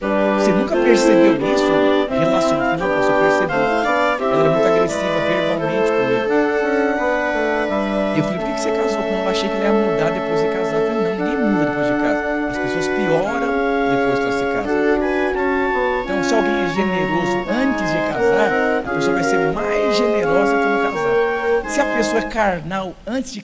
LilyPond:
<<
  \new Staff \with { instrumentName = "clarinet" } { \time 4/4 \tempo 4 = 86 b'4 c''4 d''4 e''8. f''16 | g''4 f''4 e''4 d''4 | c''4 fis''2 e''4~ | e''1 |
fis''2. f''4~ | f''4 fis''8 gis''8 a''4 gis''4 | ais''4 gis''4 fis''4 f''4 | dis''4 f''4 g''4 gis''4 | }
  \new Staff \with { instrumentName = "viola" } { \time 4/4 g'4 f'8 e'8 d'4 c'4 | g'4 c''8 d''8 g'8 a'8 b'4 | a'2 b'2 | a'1~ |
a'2 b'4 cis''4~ | cis''4 a'8 b'8 cis''2~ | cis''4. c''8 ais'4 gis'8 ais'8 | c''4 cis''2 c''4 | }
  \new Staff \with { instrumentName = "horn" } { \time 4/4 d'4 c'4 g'4 e'4 | d'4 c'16 e'16 d'8 e'2~ | e'4 d'2. | cis'1 |
d'2 fis'4 gis'4~ | gis'4 fis'2 f'4 | fis'8 f'8 dis'4 cis'8 dis'8 f'8 fis'8 | gis'2 ais'4 dis'4 | }
  \new Staff \with { instrumentName = "bassoon" } { \time 4/4 g4 a4 b4 c'4 | b4 a8 b8 c'4 gis4 | a4 d'8 cis'8 b8 a8 g4 | a1 |
d'2. cis'4~ | cis'4 d'4 cis'8 b8 cis'4 | fis4 gis4 ais8 c'8 cis'4 | gis4 cis'4 ais4 gis4 | }
>>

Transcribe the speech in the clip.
você nunca percebeu isso? Relacionando, não, pastor, percebi. Ela era muito agressiva verbalmente comigo. E eu falei, por que você casou com ela? Eu achei que ela ia mudar depois de casar. Eu falei, não, ninguém muda depois de casar. As pessoas pioram depois que elas se casam. Então, se alguém é generoso antes de casar, a pessoa vai ser mais generosa quando casar. Se a pessoa é carnal antes de